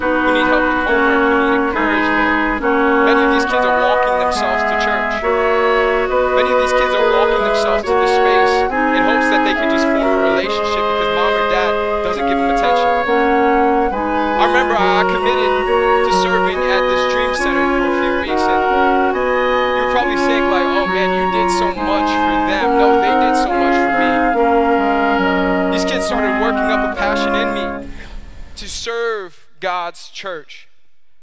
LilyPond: <<
  \new Staff \with { instrumentName = "flute" } { \time 4/4 \tempo 4 = 69 b'4 cis''4 b'4 cis''4 | dis''4 e''2 dis''4~ | dis''8 e''8 fis''4 gis''4 e''4 | dis''2 f''4 fis''4 |
gis''4 ais''2 gis''4~ | gis''4 fis''4 gis''2 | ais''4 gis''4 fis''4 f''4~ | f''4 dis''2 cis''4 | }
  \new Staff \with { instrumentName = "oboe" } { \time 4/4 fis'2 gis'4 fis'4~ | fis'4 gis'4 cis''4 b'4~ | b'4 cis''4 gis'4. ais'8 | c''2 cis''2 |
b'4 ais'8 b'8 cis''8 ais'8 dis''4 | cis''8 b'8 ais'4 dis''4 cis''4~ | cis''4 c''4 ais'4 gis'4 | ais'2 gis'8 fis'8 f'4 | }
  \new Staff \with { instrumentName = "clarinet" } { \time 4/4 dis'4 cis'4 dis'4 cis'4 | b2 fis'2 | gis'4 fis'4 dis'4 e'8 fis'8 | gis'2. cis'4 |
dis'8 f'8 fis'2. | f'4 fis'2 f'4 | fis'8 f'8 dis'4 cis'8 dis'8 f'8 dis'8 | cis'2 c'4 gis4 | }
  \new Staff \with { instrumentName = "bassoon" } { \time 4/4 b4 ais4 gis4 ais4 | b4 gis4 ais4 b4 | ais8 gis8 ais4 c'4 cis'4 | gis2 cis'8 b8 ais4 |
gis4 fis8 gis8 ais8 fis8 b4 | cis'4 dis'8 cis'8 b4 cis'4 | fis4 gis4 ais8 c'8 cis'8 c'8 | ais8 gis8 fis4 gis4 cis4 | }
>>